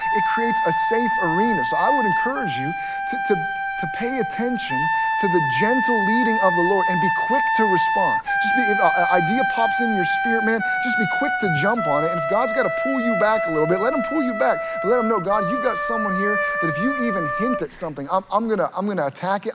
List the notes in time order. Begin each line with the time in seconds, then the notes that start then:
0.00 A5
2.34 G5
4.68 A5
8.25 G5
10.58 F#5
11.75 E5
15.28 D5